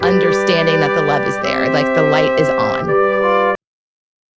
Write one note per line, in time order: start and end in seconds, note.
0.00 1.42 G3
0.00 3.20 G4
0.00 1.42 B4
0.00 1.43 D5
1.42 2.85 C4
1.42 2.86 C5
1.42 2.86 E5
2.86 3.55 G3
2.86 3.55 B4
2.86 3.55 D5
3.21 3.55 F4